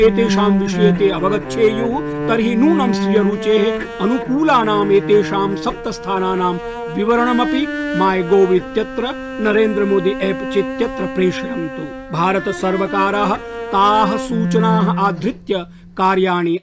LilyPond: \new Staff \with { instrumentName = "cello" } { \time 4/4 \tempo 4 = 126 g4. f8 dis8 d8 c4 | d4 g2 a4 | ais4 dis2. | ais2. dis'4 |
d'4 ais4 c'2~ | c'1~ | c'2 f'8 e'8 d'8 c'8 | ais4 c'4 f2 | }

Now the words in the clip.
एतेषां विषये ते अवगच्छेयुः, तर्हि नूनं स्वीयरुचेः अनुकूलानाम् एतेषां सप्तस्थानानां विवरणमपि माय गोव् इत्यत्र मोदी ऐप् चित्यत्र प्रेषयन्तु। भारत सर्वकारः ताः सूचनाः आधृत्य कार्याणि